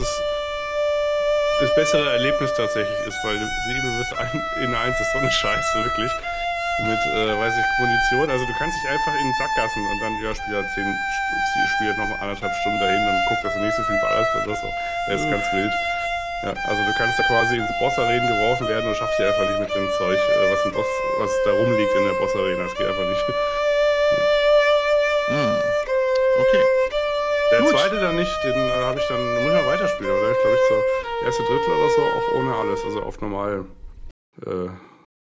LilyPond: \new Staff \with { instrumentName = "violin" } { \time 4/4 \tempo 4 = 58 d''2. fis''4 | e''2 f''4 g''4 | a''2 g''2 | f''4 e''4 f''2 |
g''4 f''4 dis''4 d''4 | c''2 d''2~ | d''4 c''4 d''4 dis''4 | d''4 c''4 ais'2 | }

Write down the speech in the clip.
es das bessere Erlebnis tatsächlich ist, weil The Evil Within in 1 ist so eine Scheiße, wirklich. Mit, äh, weiß ich, Munition. Also du kannst dich einfach in den Sackgassen und dann, ja, spiel halt zehn, spiel halt nochmal anderthalb Stunden dahin und guck, dass du nicht so viel ballerst oder so. Er ist Uff. ganz wild. Ja, also du kannst da quasi ins Boss-Arenen geworfen werden und schaffst dir einfach nicht mit dem Zeug, äh, was ein Boss, was da rumliegt in der Boss-Arena. Das geht einfach nicht. Hm. Okay. Der Gut. zweite dann nicht, den äh, habe ich dann, muss ich mal weiterspielen, aber da ich glaube ich zur erste Drittel oder so auch ohne alles, also auf normal, äh,